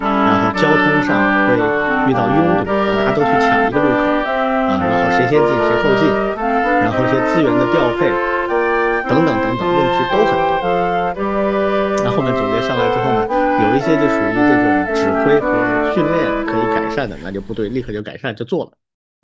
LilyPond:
<<
  \new Staff \with { instrumentName = "flute" } { \time 4/4 \tempo 4 = 113 a'4 d''4 c''8 b'8 a'4 | g'4 d''8 e''8 f''4 d''4 | e''4 f''4 d''4 dis''4 | f''4 dis''4 d''4 c''4 |
g''2 a''4 g''4 | f''4 d''2 e''4 | fis''4 g''4 e''4 fis''4 | e''4 d''2 cis''4 | }
  \new Staff \with { instrumentName = "oboe" } { \time 4/4 e'4 a'4 g'4 fis'4 | d'4 ais'4 a'4 g'4~ | g'4 a'4 ais'2 | a'4 g'8 a'8 ais'4 a'4 |
d''4 c''2.~ | c''4 b'2 c''4~ | c''4 b'4 a'2~ | a'8 g'8 fis'4 b'4 a'4 | }
  \new Staff \with { instrumentName = "clarinet" } { \time 4/4 cis'4 d'2~ d'8 c'8 | ais4 g'4 c'4 d'4 | c'2 f'4 g'4 | c'8 d'8 dis'4 f'2~ |
f'4 e'4 f'4 g'4 | a'4 g'2. | a'4 d'4 e'4 d'4 | cis'4 d'4 e'2 | }
  \new Staff \with { instrumentName = "bassoon" } { \time 4/4 g4 fis4 g4 d4 | g,4 g4 a4 b4 | c'4 f4 ais8 a8 g4 | a8 b8 c'4 d'8 dis'8 f'4 |
ais4 c'4 f4 e4 | f4 g2 c'4 | b8 a8 b4 cis'4 d'4 | a4 b8 a8 gis4 a4 | }
>>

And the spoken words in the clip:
然后交通上会遇到拥堵啊，大家都去抢一个路口啊，然后谁先进谁后进，然后一些资源的调配等等等等问题都很多。那后面总结上来之后呢，有一些就属于这种指挥和训练可以改善的，那就部队立刻就改善就做了。